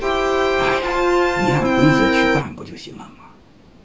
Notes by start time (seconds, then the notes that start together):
0.00 E4 G4 C5 G5
0.81 F4 A5
1.58 C4 E4
1.64 G5
2.01 A#4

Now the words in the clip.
哎呀，你按规则去办不就行了吗？